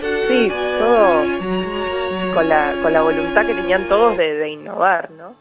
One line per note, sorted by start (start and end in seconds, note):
0.00 0.23 D4
0.00 0.96 F#4
0.00 0.47 A4
0.00 0.48 F#5
0.25 0.49 C#4
0.47 0.96 B3
0.47 0.93 D5
0.47 1.40 G#5
0.93 1.40 C#4
0.93 1.40 F4
0.93 3.94 C#5
1.40 1.63 F#3
1.40 2.33 F#4
1.40 2.33 A#5
1.63 1.87 G#3
1.87 2.10 A#3
2.10 2.33 F#3
2.35 3.74 C#4
2.35 4.19 F4
2.35 4.19 G#5
3.74 4.19 A#3
3.94 4.18 C5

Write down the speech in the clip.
sí, todo con la, con la voluntad que tenían todos de, de innovar, ¿no?